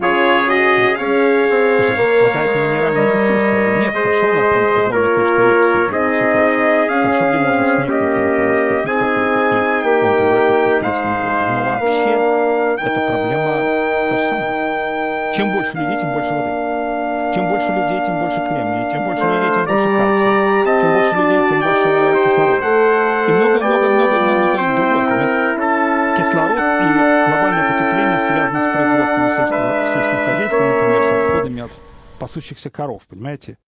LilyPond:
<<
  \new Staff \with { instrumentName = "trumpet" } { \time 4/4 \tempo 4 = 61 cis''8 dis''8 f''2 dis''4~ | dis''4 cis''4 dis''4 f''4 | dis''4 gis''4 g''4 f''4~ | f''4 g''2. |
f''1 | ais''4 a''4 g''4 fis''4 | g''2 a''4 fis''4 | g''4 fis''4 e''2 | }
  \new Staff \with { instrumentName = "trumpet" } { \time 4/4 gis'4 cis''2. | c''4 ais'4 gis'2 | g'4 gis'4 g'4 c''4 | ais'1~ |
ais'2.~ ais'8 c''8 | d''4 dis''8 d''4 c''4. | d''4 c''8 ais'8 a'2~ | a'2 b'4 cis''4 | }
  \new Staff \with { instrumentName = "horn" } { \time 4/4 f'8 fis'8 gis'4 ais'2 | gis'4 f'4 dis'4 cis'8 c'8 | ais4 dis'2. | d'4 dis'2. |
d'1 | g'4. fis'8 g'4 a'4 | g'8 f'8 e'2 d'4 | e'4 d'2 cis'4 | }
  \new Staff \with { instrumentName = "bassoon" } { \time 4/4 cis4 cis'8 c'8 ais8 gis8 g4 | gis4 ais4 c'4 cis'4~ | cis'4 c'4 ais4 gis4 | ais4 dis2. |
ais2.~ ais8 a8 | g4 c'8 d'8 dis'4 a4 | b4 c'4 cis'4 d'4 | cis'4 d'4 gis4 ais4 | }
>>